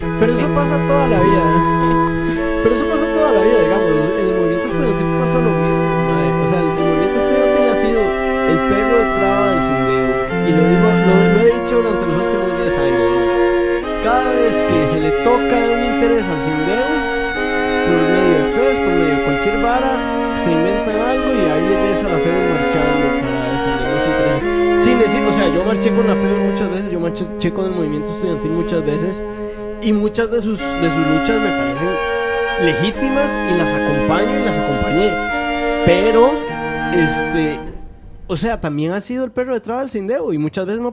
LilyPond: <<
  \new Staff \with { instrumentName = "violin" } { \time 4/4 \tempo 4 = 51 b'2 cis''2 | b'4.~ b'16 d''4 e''4~ e''16~ | e''8. f''4 cis''2 dis''16~ | dis''8. f''4 fis''2 f''16~ |
f''8. dis''2 f''4 fis''16~ | fis''8. f''4 dis''2~ dis''16~ | dis''2 f''4 g''4 | gis''4 f''2 g''4 | }
  \new Staff \with { instrumentName = "violin" } { \time 4/4 gis'2 a'2 | g'1~ | g'8. a'4 f'4 ais'4 gis'16~ | gis'4.~ gis'16 ais'4 gis'4~ gis'16~ |
gis'8. ais'4 gis'2 ais'16~ | ais'16 c''8 cis''2 c''4~ c''16~ | c''2 cis''2 | c''2 ais'2 | }
  \new Staff \with { instrumentName = "viola" } { \time 4/4 e'1~ | e'4.~ e'16 d'4 c'4~ c'16~ | c'4.~ c'16 ais4 f'4 dis'16~ | dis'8. cis'2 dis'4 cis'16~ |
cis'8. ais4 dis'4 cis'4~ cis'16~ | cis'16 dis'8 f'8 cis'8 ais'4 gis'4~ gis'16~ | gis'2. ais'4 | dis'2 d'4 ais4 | }
  \new Staff \with { instrumentName = "cello" } { \time 4/4 e2 a2 | e4.~ e16 b4 c'4 c16~ | c8. f4 ais2 c'16~ | c'8. cis'4 ais4 c'4 cis'16~ |
cis'4.~ cis'16 c'4 b4 ais16~ | ais8. gis4 g4 gis4~ gis16~ | gis2 cis'4 ais4 | gis2 ais4 dis4 | }
>>